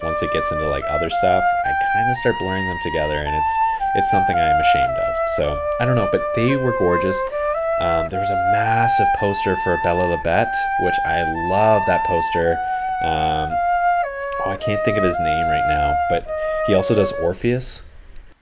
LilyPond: \new Staff \with { instrumentName = "flute" } { \time 4/4 \tempo 4 = 111 d''4. e''8 f''4 g''4 | ais''2 a''4 g''4 | f''4 e''4 d''2 | c''4. d''8 e''4 f''4 |
g''4 a''2 g''4~ | g''4 a''2 fis''4~ | fis''4 f''4 cis''4 dis''4 | f''2 dis''4 cis''4 | }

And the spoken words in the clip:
Once it gets into like other stuff, I kind of start blurring them together, and it's it's something I am ashamed of. So I don't know, but they were gorgeous. Um, there was a massive poster for Bela Lebet, which I love that poster. Um, oh, I can't think of his name right now, but he also does Orpheus.